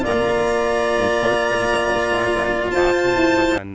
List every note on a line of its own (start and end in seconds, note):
0.00 2.71 A#3
0.00 3.58 F4
0.00 2.71 D5
0.00 2.70 A#5
2.70 3.15 F4
2.70 3.58 C5
2.70 3.58 A5
3.15 3.58 E4